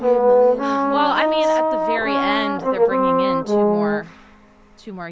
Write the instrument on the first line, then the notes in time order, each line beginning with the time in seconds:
trombone
0.00 B3
0.56 C#4
1.14 D#4
2.03 C#4
2.61 C4
2.75 A#3
2.87 C4
3.45 G#3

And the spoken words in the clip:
be a million of Well, I mean, at the very end, they're bringing in two more, two more